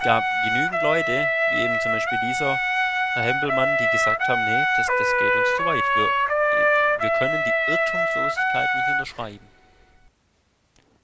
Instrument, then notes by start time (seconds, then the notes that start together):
trumpet
0.00 F#5
0.72 E5
2.06 F#5
3.48 E5
4.19 F#5
4.88 B4
5.58 C#5
6.29 D5
6.99 E5
8.36 F#5